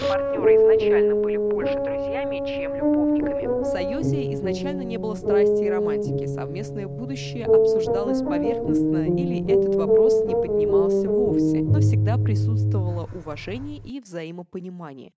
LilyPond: \new Staff \with { instrumentName = "tuba" } { \time 4/4 \tempo 4 = 149 cis'4 a4 gis2 | cis'2. d'4 | cis'8 b8 cis'4 cis4 fis4~ | fis4 gis2 cis4~ |
cis2~ cis8 a4 ais8 | c'8 d'8 ais8 dis4 f4 g8~ | g8 a4 ais8 gis8 g4 gis8 | dis4 gis,2. | }